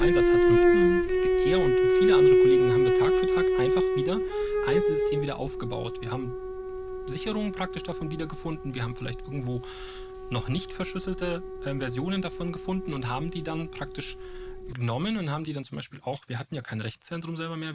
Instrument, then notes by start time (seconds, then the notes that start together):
viola
0.00 F4
1.07 F#4
4.29 G#4
5.36 F#4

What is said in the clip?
Einsatz hat. Und mhm. er und viele andere Kollegen haben wir Tag für Tag einfach wieder Einzelsystem wieder aufgebaut. Wir haben Sicherungen praktisch davon wiedergefunden. Wir haben vielleicht irgendwo noch nicht verschlüsselte äh, Versionen davon gefunden und haben die dann praktisch genommen und haben die dann zum Beispiel auch, wir hatten ja kein Rechtszentrum selber mehr,